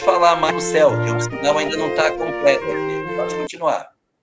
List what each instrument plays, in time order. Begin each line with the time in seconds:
0.00 horn F4, tuba F4, violin A4, trumpet C5
0.20 violin A#4
0.46 tuba F3, violin A4
0.86 tuba A#2, horn D4, violin F4, trumpet A#4
1.29 tuba G3, horn G4, violin A#4, trumpet D#5
1.74 tuba A3, horn F4, violin C5
2.16 tuba A#3, violin A#4, trumpet D5
2.61 tuba D#3, horn G4, trumpet C5
3.02 tuba F3, horn F4, violin A4
3.26 horn D#4